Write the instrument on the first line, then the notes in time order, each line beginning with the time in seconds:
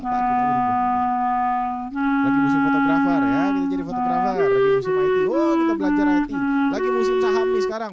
clarinet
0.00 B3
1.91 C#4
3.87 B3
4.35 G4
4.81 F#4
5.30 E4
5.77 D4
6.28 C#4
6.75 F#4